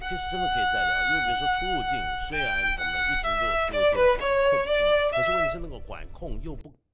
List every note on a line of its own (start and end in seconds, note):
0.00 2.31 F#5
2.31 2.77 G5
2.77 3.23 F#5
3.23 3.70 E5
3.72 3.95 D5
3.95 4.18 B4
4.20 4.66 C#5
4.66 5.12 D5
5.12 5.58 E5